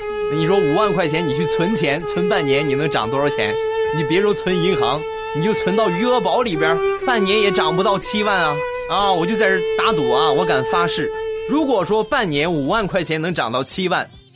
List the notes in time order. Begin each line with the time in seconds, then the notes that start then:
0.00 G#4
1.00 A4
2.00 G#4
2.99 A4
4.48 G#4
4.96 A4
6.53 G4
7.01 F#4
8.04 B4
9.00 A4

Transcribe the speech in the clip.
那你说五万块钱你去存钱，存半年你能涨多少钱？你别说存银行，你就存到余额宝里边，半年也涨不到七万啊！啊，我就在这打赌啊，我敢发誓。如果说半年五万块钱能涨到七万，